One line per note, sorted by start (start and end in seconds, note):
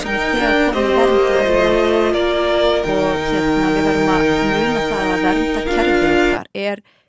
0.00 0.35 D#4
0.00 0.37 D#4
0.00 0.73 A#4
0.00 0.72 G5
0.39 0.72 D4
0.39 0.73 D4
0.72 1.09 C4
0.72 1.43 G4
0.72 2.13 C5
0.72 2.13 D#5
1.09 1.44 A#3
1.44 2.13 A3
1.44 2.84 F4
2.13 2.83 A#3
2.13 6.36 A#4
2.13 2.82 D5
2.82 4.96 D#3
2.82 5.67 D#4
2.82 5.65 G5
4.96 5.67 D#4
5.66 6.37 D4
5.66 6.37 F4
5.66 6.36 F5